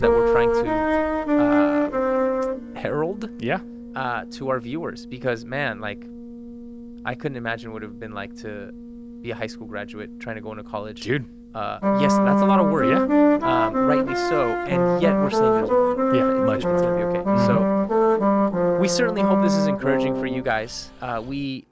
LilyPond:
\new Staff \with { instrumentName = "bassoon" } { \time 4/4 \tempo 4 = 94 ais4 dis'4 d'4 c'4 | ais1~ | ais1~ | ais1~ |
ais2~ ais8 g4. | c'8 d'8 e'8 c'8 f'4 f8 g8 | a8 b8 c'4 f4 g4 | a8 g8 f4 g4 c4 | }